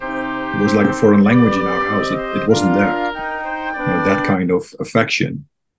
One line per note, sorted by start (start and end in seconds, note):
0.00 0.62 C3
0.00 1.27 D#4
0.00 1.23 G4
0.00 1.24 C5
0.64 1.26 C4
1.23 1.87 B3
1.23 2.49 G4
1.23 2.17 D5
1.23 1.87 D5
1.87 2.49 C4
1.87 2.49 D#5
2.17 2.48 C5
2.49 3.13 D4
2.49 3.11 F4
2.49 3.43 A#4
2.49 3.11 F5
3.13 3.75 D#4
3.13 4.36 G5
3.44 3.73 C5
3.73 4.36 B3
3.73 4.36 D4
3.73 4.35 D5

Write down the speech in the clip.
was like a foreign language in our house. It it wasn't there. You know that kind of affection